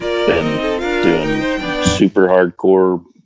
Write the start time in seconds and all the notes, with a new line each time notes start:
0.00 A#3 F4 A#4 D5
0.39 C4 D#4 D#5
0.61 A4
0.77 D4 F4 A#4 F5
1.21 D#4 G5
1.39 C5
1.58 B3 D4 D5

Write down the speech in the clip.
been doing super hardcore